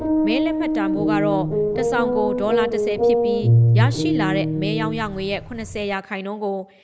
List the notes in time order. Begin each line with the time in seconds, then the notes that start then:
0.00 D#4
0.95 D#3
1.50 G#3
1.75 A#3
1.95 B3
2.47 A#3
2.69 G#3
2.98 A#3
3.42 A#2
3.95 D#3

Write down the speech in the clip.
မဲလက်မှတ်တန်ဖိုးကတော့တဆောင်ကိုဒေါ်လာ30ဖြစ်ပြီး ရရှိလာတဲ့မဲရောင်းရငွေရဲ့80ရာခိုင်နှုန်းကို